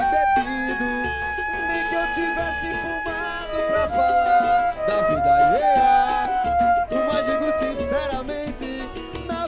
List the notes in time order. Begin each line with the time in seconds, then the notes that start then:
0.00 G5
0.43 G#5
3.44 D#5
3.88 F5
4.75 D#5
5.15 F5
5.61 G5
6.04 G#5
6.24 F#5
6.44 F5
6.87 D#5
7.73 C#5